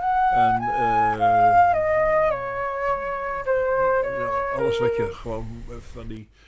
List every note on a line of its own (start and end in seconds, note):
0.00 0.57 F#5
0.59 1.16 G#5
1.19 1.73 F5
1.73 2.30 D#5
2.30 3.44 C#5
3.45 4.02 C5
4.03 4.58 C#5
4.58 5.15 A#4